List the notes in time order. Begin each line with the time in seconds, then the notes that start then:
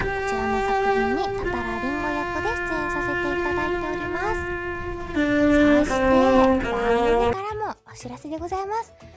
0.00 G4
1.44 F4
5.15 D4
5.89 C4
6.63 A#3